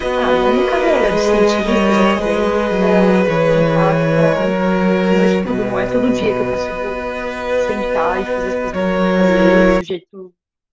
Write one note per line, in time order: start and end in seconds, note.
0.00 0.55 B3
0.00 1.07 F#4
0.00 1.63 B4
0.00 3.26 D#5
0.55 1.09 A#3
1.08 1.64 G#3
1.08 1.62 G#4
1.64 2.17 G3
1.64 2.18 A#4
1.64 2.20 C#5
2.17 2.70 G#3
2.17 4.36 G#4
2.17 4.34 B4
2.70 3.25 F#3
3.28 4.37 E3
3.28 5.46 C#5
4.34 5.45 F#3
4.34 9.26 F#4
4.34 5.43 A#4
5.45 6.54 B2
5.45 8.73 B4
5.45 8.73 D#5
6.54 8.72 B3
8.73 9.81 F#3
8.73 9.81 A#4
8.73 9.81 C#5
9.26 9.81 E4